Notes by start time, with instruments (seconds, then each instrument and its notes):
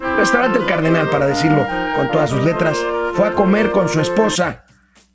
0.00 bassoon C4, clarinet E4, oboe G4, flute C5
0.40 bassoon F3, clarinet F4, oboe A4
0.59 oboe B4, flute D5
0.81 bassoon C4, clarinet G4, oboe C5, flute D#5
1.05 bassoon A#3
1.24 bassoon G#3, clarinet D4, oboe A#4, flute F5
1.48 bassoon G3
1.66 bassoon F3, clarinet D#4, flute G5
1.90 bassoon D#3
2.07 bassoon D3, clarinet F4, flute F5
2.28 bassoon G3, clarinet G4, flute D#5
2.49 bassoon A3, clarinet F4, oboe C5
2.69 bassoon A#3, flute D5
2.93 oboe A#4
3.13 bassoon F3, oboe A4, flute C5
3.31 bassoon A3
3.37 oboe C5
3.53 bassoon A#3, flute D5
3.75 oboe A#4
3.96 bassoon F3, oboe A4, flute C5
4.17 clarinet D#4